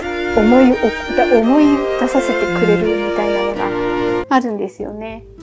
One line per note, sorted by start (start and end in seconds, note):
0.00 0.71 D4
0.00 0.71 F4
0.00 1.44 A#4
0.00 0.71 F5
0.71 1.07 D#4
0.71 1.05 D#4
0.71 1.42 G5
1.05 1.40 D4
1.05 1.43 F4
1.42 1.77 C4
1.42 2.13 G4
1.42 2.83 C5
1.42 2.11 D#5
1.77 2.12 A#3
2.11 2.47 A3
2.11 3.54 F4
2.11 2.82 F5
2.47 2.83 F3
2.83 3.54 A#3
2.83 3.54 A#4
2.83 3.54 D5
3.54 4.24 A#2
3.54 4.24 D4
3.54 4.24 F4
3.54 4.24 A#4